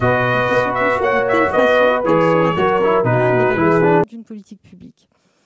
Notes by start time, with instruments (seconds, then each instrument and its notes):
0.00 tuba B2, trombone F#4, horn B4, trumpet D#5
0.51 tuba B3
0.74 trumpet E5
0.99 tuba A#3, horn C#5, trumpet F#5
1.28 trumpet E5
1.52 tuba B3, horn B4, trumpet D#5
2.04 tuba E3, trombone G#4, trumpet C#5
2.56 tuba F#3, trombone F#4, horn A#4
2.83 trombone E4
3.03 tuba B2, trombone D#4, horn F#4, trumpet B4
3.55 tuba E3, trombone E4, horn G#4
3.83 trombone D4